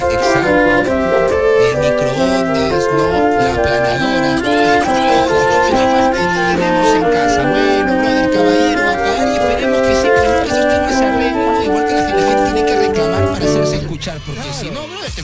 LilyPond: <<
  \new Staff \with { instrumentName = "flute" } { \time 4/4 \tempo 4 = 139 f''2 e''4 d''4~ | d''4 e''4~ e''16 c''4 f''8.~ | f''16 g''2 f''4 g''8.~ | g''16 a''4 g''4 a''8 g''8 a''8.~ |
a''16 f''4 g''2 f''8.~ | f''2~ f''16 e''4 f''8.~ | f''16 g''2 a''8. fis''4 | g''4 fis''4 e''4 d''4 | }
  \new Staff \with { instrumentName = "horn" } { \time 4/4 c''4 b'4 c''2 | d''4 c''8. ais'8 a'4.~ a'16~ | a'16 d''4 c''4 a'4 c''8.~ | c''2~ c''8. ais'8 c''8.~ |
c''16 ais'8 gis'8 g'4 c''4.~ c''16~ | c''16 gis'8 ais'8 d''4 c''4.~ c''16~ | c''16 d''4 c''8 ais'8 a'4.~ a'16 | b'4 a'4. g'8 fis'4 | }
  \new Staff \with { instrumentName = "cello" } { \time 4/4 a'8 g'8 f'4 g'4 a'4 | g'2~ g'16 f'4.~ f'16~ | f'4~ f'16 e'4 f'4 e'8.~ | e'16 f'4 e'4 f'4 dis'8.~ |
dis'16 d'2 dis'4.~ dis'16~ | dis'16 f'8 g'8 gis'4 g'4 f'8 e'16~ | e'16 d'4 e'4.~ e'16 d'4~ | d'2 cis'4 a4 | }
  \new Staff \with { instrumentName = "tuba" } { \time 4/4 f'8 e'8 d'4 c'8 ais8 a4 | b4 c'4~ c'16 f'8 e'8 d'8 c'16~ | c'16 ais4 c'4 d'4 c'8 ais16~ | ais16 a8 ais8 c'4 f4. a16~ |
a16 ais4 b4 c'4 gis8.~ | gis16 cis'4 c'8 b8 c'4 a8.~ | a16 b4 c'4 cis'8. d'4 | g4 a8 g8 a8 g,8 d4 | }
>>